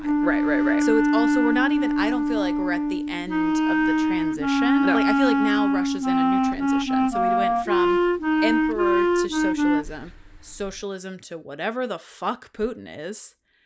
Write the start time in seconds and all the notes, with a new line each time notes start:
0.00 D4
3.27 D#4
4.38 C#4
6.00 C4
6.56 C#4
6.85 C4
7.10 A#3
7.65 F4
8.18 D#4
8.74 F4
9.28 D#4
9.54 D4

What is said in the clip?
not. Right, right, right. so it's also we're not even I don't feel like we're at the end of the transition. No. Like I feel like now Russia's in a new transition. So we went from emperor to socialism, socialism to whatever the fuck Putin is.